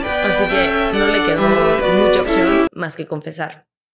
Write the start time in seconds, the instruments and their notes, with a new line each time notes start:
0.00 viola B4, violin D5 G5
0.07 cello B3
0.48 cello C#4, viola A4, violin E5
0.92 cello D4, violin D5 F#5
1.36 cello G3, viola G4, violin B4 E5
1.56 cello A3
1.80 cello B3, viola F#4, violin D5
2.25 cello C#4, viola E4, violin A4 E5
2.46 violin G4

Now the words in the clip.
Así que no le quedó mucha opción más que confesar.